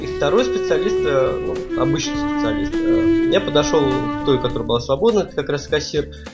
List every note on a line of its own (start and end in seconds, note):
0.00 1.69 F#4
1.69 2.03 E4
2.04 2.71 D4
2.71 3.37 E4
3.37 4.72 D4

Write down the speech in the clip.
И второй специалист, э, ну, обычный специалист. Я подошел к той, которая была свободна, это как раз кассир.